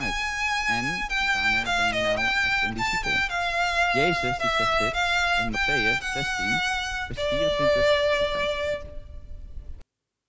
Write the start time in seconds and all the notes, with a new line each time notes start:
0.00 G#5
1.09 G5
1.65 F5
1.92 D#5
2.16 G5
2.77 A5
3.03 G5
3.29 F5
4.39 E5
4.93 F5
5.53 G5
6.00 F#5
7.16 D5